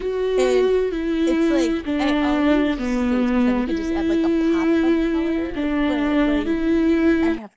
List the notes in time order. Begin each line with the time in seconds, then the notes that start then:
0.00 F#4
0.91 E4
1.85 D4
2.78 B3
3.67 E4
5.55 D4
6.45 E4